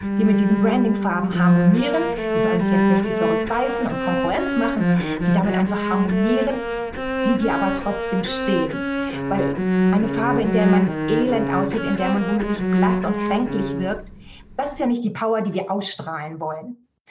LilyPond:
\new Staff \with { instrumentName = "cello" } { \time 4/4 \tempo 4 = 138 g2. f4 | ais4 a4 g4 a4 | ais4 c'4 cis'4 f8 dis8 | f8 fis8 gis4 a4 ais4 |
c'4 cis'4 ais4 c'4 | cis'4 cis4 fis4 cis4 | fis4 dis4 cis4 cis'8 c'8 | ais8 gis8 fis4 gis4 cis4 | }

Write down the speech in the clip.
die mit diesen Branding-Farben harmonieren. Die sollen sich jetzt nicht wie verrückt beißen und Konkurrenz machen, die damit einfach harmonieren die dir aber trotzdem stehen. Weil eine Farbe, in der man elend aussieht, in der man womöglich blass und kränklich wirkt, das ist ja nicht die Power, die wir ausstrahlen wollen.